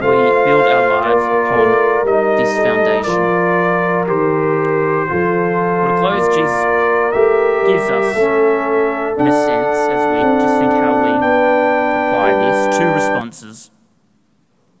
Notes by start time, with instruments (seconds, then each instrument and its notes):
0.00 tuba A3, trombone F4, horn C5, trumpet F5
1.02 tuba A#3, horn A#4, trumpet D5
1.54 tuba A3
2.03 tuba G3, trombone D#4, trumpet D#5
2.55 horn A4
3.02 tuba F3, trombone F4, horn A#4, trumpet D5
4.06 tuba D#3, trombone G4, trumpet C5
5.08 tuba F3, trombone F4, horn A4
6.10 tuba A#3, horn A#4, trumpet D5
7.11 tuba A3, trombone G4, trumpet E5
7.62 tuba G3
8.14 tuba A3, trombone C#4, horn A4
9.15 trombone D4, tuba D4, trumpet F#5
10.20 tuba C4
11.20 tuba B3, horn B4, trumpet G5
12.21 tuba G3